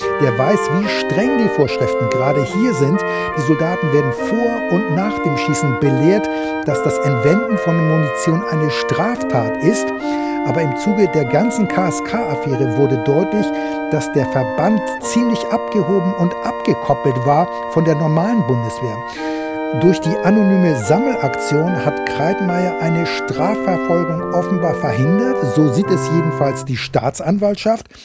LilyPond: <<
  \new Staff \with { instrumentName = "trumpet" } { \time 4/4 \tempo 4 = 72 d''4 dis''4 f''4. dis''8 | d''4 dis''4 f''4 g''4 | f''4 dis''4 d''4 dis''4 | f''2. g''4~ |
g''4 a''4 ais''2~ | ais''2. g''4 | gis''4 f''4 g''4 f''4 | e''4 d''2 c''4 | }
  \new Staff \with { instrumentName = "horn" } { \time 4/4 ais'8 a'8 g'4 c''4 a'4 | ais'4. a'8 ais'2 | c''2 ais'4 a'8 g'8 | f'4 ais'2.~ |
ais'4 c''4 d''2~ | d''2. ais'4 | c''4 ais'8 gis'8 g'2~ | g'4 a'4 g'2 | }
  \new Staff \with { instrumentName = "trombone" } { \time 4/4 g'8 f'8 dis'8 d'8 c'4 f'4~ | f'4 dis'4 f'4 dis'4 | c'4 f'2 dis'4 | d'4. dis'8 f'8 d'8 dis'4~ |
dis'2 f'2~ | f'2. dis'4~ | dis'4 d'2. | c'4. b16 a16 b4 e'4 | }
  \new Staff \with { instrumentName = "tuba" } { \time 4/4 g4 c'8 ais8 a8 g8 f4 | ais4 c'4 d'4 dis'4 | a2 ais4 c'4 | d'4 ais8 c'8 d'8 ais8 dis'4 |
d'4 c'4 ais2~ | ais2. dis'4 | gis4 ais4 b2 | c'4 f4 g4 c4 | }
>>